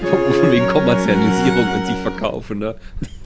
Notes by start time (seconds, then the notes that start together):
0.00 C#3 F4 G#4 C#5
0.56 F#3 C#4 A#4
1.09 F#5